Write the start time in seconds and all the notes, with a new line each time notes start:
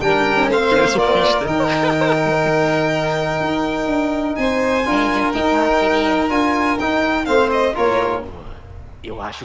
0.00 G3 D4 A#4 G5
0.48 A3 C4 C5 F5
0.94 A#3 F4 A#4 D5
1.43 D#3 D#4 G5
3.40 D#4
3.86 D4
4.35 C4 C5 G#5
4.85 D4 F4 A#4
5.32 D#4 G5
6.29 D4 F4 G#5
6.78 D#4 G5
7.25 A3 C4 C5 F5
7.51 D#5
7.74 A#3 F4 A#4 C#5